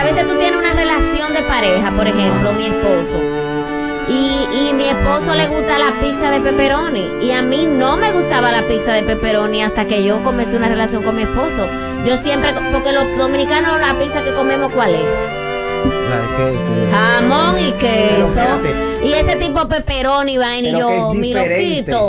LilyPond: <<
  \new Staff \with { instrumentName = "violin" } { \time 4/4 \tempo 4 = 98 d''4 e''4 fis''4 e''4~ | e''4 fis''2. | e''8 fis''16 g''16 e''4. d''4.~ | d''1~ |
d''2 e''4. f''8 | g''4 a''2 g''4 | f''2 e''4 d''4~ | d''2 e''4 d''4 | }
  \new Staff \with { instrumentName = "violin" } { \time 4/4 a'2 d''4 b'4 | a'2. b'4~ | b'8 g'8 a'4 g'4 f'4~ | f'2. fis'4 |
g'1 | c''2 d''2 | c''4 d''4. c''4.~ | c''4 b'4 a'2 | }
  \new Staff \with { instrumentName = "viola" } { \time 4/4 fis'4 e'4 d'2 | cis'4 d'2.~ | d'4. b8 cis'4 a4~ | a1 |
b2 c'2 | g'8 e'8 f'2 g'4 | a'4 g'2 a'4~ | a'4 g'4 cis'4 fis'4 | }
  \new Staff \with { instrumentName = "cello" } { \time 4/4 d'4 cis'4 b8 a8 g4 | a4 d4 d'8 cis'8 b8 a8 | g8 e8 a4 a,4 d4~ | d1 |
g2 c'2 | e'8 c'8 f'8 e'8 d'8 c'8 ais4 | a4 b4 c'4 f4 | fis4 g4 a4 d4 | }
>>